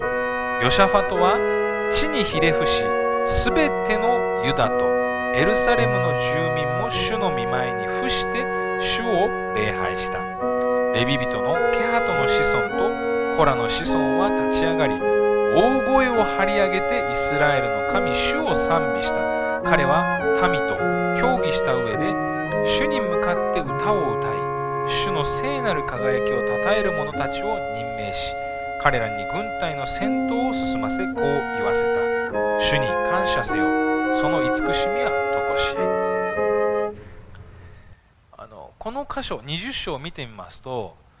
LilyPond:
<<
  \new Staff \with { instrumentName = "trumpet" } { \time 4/4 \tempo 4 = 52 dis''4 e''4 cis''4 e''4 | dis''2 cis''2~ | cis''4 dis''4 f''4 fis''4 | gis''2 f''2 |
fis''4 gis''8 fis''8 f''8 dis''4.~ | dis''8 cis''2 dis''4 f''8~ | f''2. fis''4 | gis''4 fis''4 f''4 dis''4 | }
  \new Staff \with { instrumentName = "horn" } { \time 4/4 b'2 cis''4 ais'4 | b'2 ais'2~ | ais'4 b'2 ais'4 | gis'4 c''4 cis''2~ |
cis''2.~ cis''8 c''8~ | c''8 gis'2 c''4 cis''8~ | cis''1 | c''4 ais'8 c''8 cis''4. c''8 | }
  \new Staff \with { instrumentName = "trombone" } { \time 4/4 fis'4 gis'4 fis'2~ | fis'1~ | fis'2 gis'4 cis'4 | dis'4 gis'2. |
cis'8 dis'8 f'8 cis'8 gis'8 ais'8 fis'8 dis'8 | gis'16 fis'16 f'2 gis'4.~ | gis'2. ais'4 | dis'8 f'8 fis'4 gis'4 a'8 gis'8 | }
  \new Staff \with { instrumentName = "tuba" } { \time 4/4 b4 gis4 ais4 fis4 | b4 b,4 fis2~ | fis4 b4 ais8 gis8 ais4 | c'4 gis4 cis'4. b8 |
ais4 f8 a8 f8 fis8 dis8 gis8~ | gis8 cis2 gis4 cis'8~ | cis'2 c'4 ais4 | gis4 dis'4 cis'4 fis8 gis8 | }
>>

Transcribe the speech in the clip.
ヨシャファトは地にひれ伏しすべてのユダとエルサレムの住民も主の見舞いに伏して主を礼拝した。レビ人のケハトの子孫とコラの子孫は立ち上がり大声を張り上げてイスラエルの神主を賛美した。彼は民と協議した上で主に向かって歌を歌い主の聖なる輝きを称える者たちを任命し彼らに軍隊の戦闘を進ませこう言わせた。主に感謝せよ。その慈しみは常しえに。あのこの箇所20章を見てみますと